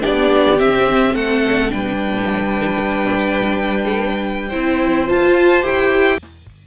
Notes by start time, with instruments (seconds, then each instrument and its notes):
0.00 cello B3, viola D4, violin G4 D5
0.58 viola C4, cello C4, violin E5
1.14 cello A3, violin A4 F#5
1.69 cello G3, viola D4, violin B4 G5
4.48 cello C4, viola E4, violin C5
5.06 viola F4, cello F4, violin A5
5.62 cello E4, viola G4, violin G5